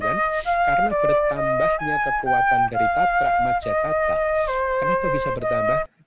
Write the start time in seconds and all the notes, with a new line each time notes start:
0.00 D#5
0.44 F5
0.89 D5
1.35 D#5
1.78 G#5
2.25 G5
2.73 F5
3.62 D#5
4.47 C5
5.40 D#5